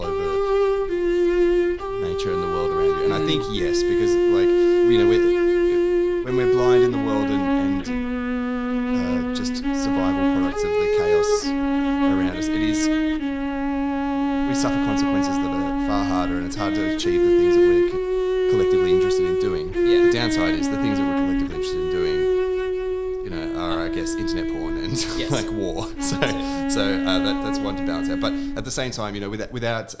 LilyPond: \new Staff \with { instrumentName = "viola" } { \time 4/4 \tempo 4 = 67 g'4 f'4 g'2 | f'2. fis'8. cis'16~ | cis'8. b2 cis'4 gis'16~ | gis'8. cis'4 dis'4 cis'4~ cis'16~ |
cis'2~ cis'8 dis'8 f'4 | fis'2 f'8 dis'8 cis'4 | fis'2 e'2~ | e'4 cis'2. | }